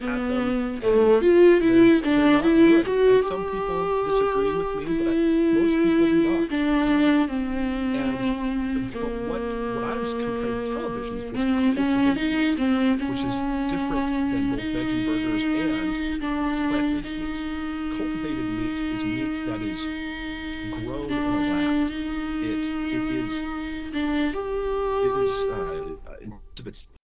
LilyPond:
\new Staff \with { instrumentName = "viola" } { \time 4/4 \tempo 4 = 74 b4 a8 f'8 e'8 d'8 e'8 fis'8 | g'2 e'2 | d'4 c'2 ais4~ | ais2 c'8 cis'8 dis'8 c'8 |
cis'2 dis'2 | d'4 dis'2.~ | dis'2 d'4 dis'4~ | dis'4. d'8 g'2 | }